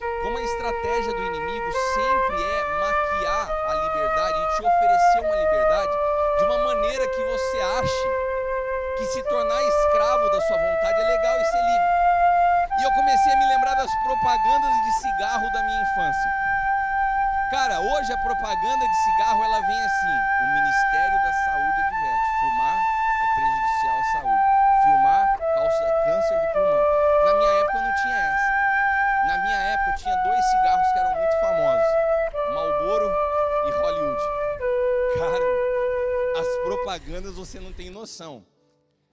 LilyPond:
\new Staff \with { instrumentName = "flute" } { \time 4/4 \tempo 4 = 52 ais'4. c''8 d''4 dis''4 | f''8 dis''8 d''4 c''2 | d''4 e''4 f''4 g''4 | a''4 g''2. |
a''4 g''2 a''4~ | a''4 g''4 e''4 d''4 | g''2 fis''4 e''4 | d''2 b'2 | }